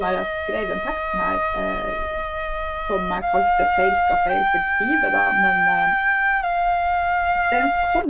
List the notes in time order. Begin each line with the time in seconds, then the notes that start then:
0.00 D#5
3.21 F5
4.28 G5
6.42 F5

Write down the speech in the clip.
da jeg skrev den teksten her, eh, som jeg kalte 'Feil skal feil fordrive', da, men eh, den kom